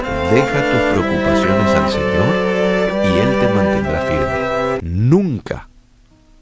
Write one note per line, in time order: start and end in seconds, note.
0.00 1.00 A3
0.00 0.48 C4
0.00 0.49 A4
0.00 0.98 F5
0.49 0.95 D4
0.49 0.97 B4
0.95 1.93 G3
0.95 1.43 E4
0.95 2.87 C5
0.95 1.91 E5
1.45 1.91 C4
1.91 2.88 F#3
1.91 2.87 A4
1.91 3.82 D5
2.87 3.85 G3
2.87 4.79 G4
2.87 3.83 B4
3.84 4.80 C3
3.84 4.30 C5
3.84 4.79 E5
4.30 4.77 B4